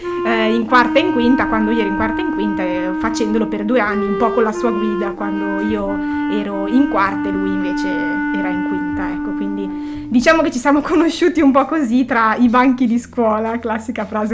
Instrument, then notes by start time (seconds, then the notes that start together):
clarinet
0.00 F4
0.64 D#4
3.86 G4
4.51 F4
5.15 D#4
5.83 D4
6.47 D#4
7.05 D4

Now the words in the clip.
eh, in quarta e in quinta, quando io ero in quarta e in quinta, eh, facendolo per due anni, un po' con la sua guida, quando io ero in quarta e lui invece era in quinta, ecco, quindi diciamo che ci siamo conosciuti un po' così tra i banchi di scuola, classica frase